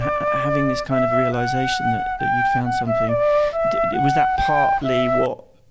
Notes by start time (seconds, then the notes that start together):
0.00 D5
0.88 E5
1.32 F#5
2.18 G5
2.63 F#5
2.86 E5
3.08 D5
3.52 E5
3.92 F#5
4.36 G5
4.83 E5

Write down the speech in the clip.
ha- having this kind of realization that, that you'd found something d- was that partly what